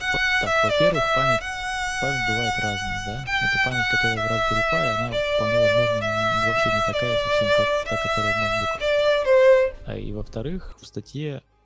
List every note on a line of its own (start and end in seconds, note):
0.00 0.46 F#5
0.46 0.69 E5
0.69 0.92 D5
0.94 1.40 E5
1.40 3.25 F#5
3.26 3.71 G5
3.71 4.16 F#5
4.16 5.08 E5
5.11 6.01 D5
6.01 6.92 E5
6.92 7.85 D5
7.85 8.77 E5
8.80 9.25 D5
9.25 9.71 C5